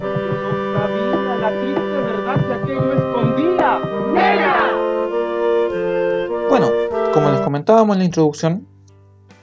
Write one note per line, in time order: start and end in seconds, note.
0.00 2.69 G3
0.00 4.49 G4
0.00 2.70 B4
0.00 2.69 D5
2.71 3.90 C4
2.71 3.90 C5
2.71 5.09 D#5
3.90 4.50 G3
3.90 4.50 A#4
4.49 5.10 A3
4.49 6.89 F4
4.49 5.10 C5
5.09 5.70 A#3
5.09 5.67 A#4
5.09 5.69 D5
5.67 6.27 F3
5.67 6.27 A4
5.67 6.29 C5
6.27 6.87 A#3
6.27 7.47 A#4
6.27 6.90 D5
6.89 7.19 A3
6.89 7.48 G4
6.89 7.48 E5
7.21 7.48 G3